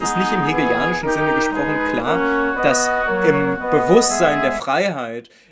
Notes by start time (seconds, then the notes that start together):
0.00 G#3 B3 D#4 G#4
0.49 E3 G#4
1.01 D#3 D#4 G4 A#4
1.50 G#3 G#4 B4
2.03 A#3 C#4 F#4 C#5
2.54 B3 D#5
3.06 F#3 A#3 C#5
3.57 B3 D#5
4.08 G#3 G#4 E5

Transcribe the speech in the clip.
ist nicht im hegelianischen Sinne gesprochen klar, dass im Bewusstsein der Freiheit